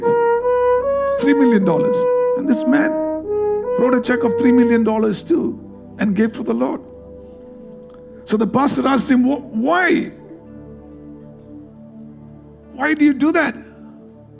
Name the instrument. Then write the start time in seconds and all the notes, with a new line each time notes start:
horn
0.01 A#4
0.41 B4
0.81 C#5
1.19 A#4
1.61 B4
2.42 D#4
3.23 G#4
3.63 B4
4.05 A#4
4.86 B4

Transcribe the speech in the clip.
$3 million. And this man wrote a check of $3 million too and gave for the Lord. So the pastor asked him, Why? Why do you do that?